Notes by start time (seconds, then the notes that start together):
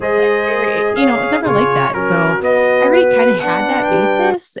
0.00 G#3 G#4 C5 D#5
0.95 C#4 C#5 F5
1.41 C#3 F4 G#4 C#5
1.93 F#3 C#4 F#4 A#4
2.40 B3 D#5
2.92 B4
3.39 D4 B4 F#5
3.84 G3 G5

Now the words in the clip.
Like very, you know, it was never like that. So I already kind of had that basis.